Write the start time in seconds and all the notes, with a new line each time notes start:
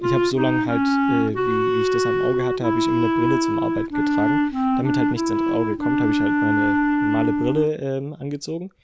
0.00 F4
0.34 D#4
0.66 C#4
1.33 F#4
2.60 E4
3.89 D4
4.51 C4
4.82 D4
5.14 E4
5.77 D4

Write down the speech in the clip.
ich habe so lange halt, äh, wie, wie ich das am Auge hatte, habe ich immer eine Brille zum Arbeiten getragen. Damit halt nichts ins Auge kommt, habe ich halt meine normale Brille ähm, angezogen.